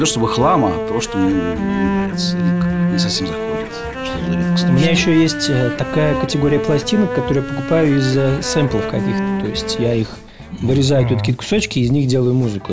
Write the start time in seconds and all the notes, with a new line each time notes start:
0.00 A3
1.04 A#3
1.31 A3
1.56 G3
2.11 F3
3.14 A3
3.67 A#3
3.94 C4
4.19 F3
5.00 E4
5.26 D4
5.79 C4
6.30 A3
6.82 B3
7.35 C#4
7.89 D4
8.15 C#4
8.41 B3
8.68 A3
8.93 G3
9.46 A3